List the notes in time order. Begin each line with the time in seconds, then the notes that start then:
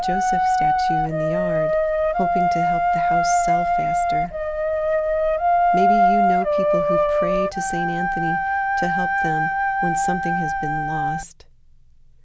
0.00 F#5
1.08 D#5
2.13 F5
4.30 D#5
5.37 F5
6.44 D5
7.50 G5